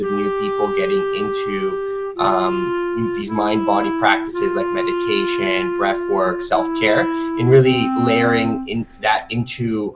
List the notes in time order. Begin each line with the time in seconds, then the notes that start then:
0.00 G4
2.15 F4
3.26 E4
4.31 F4
6.50 E4
7.59 C4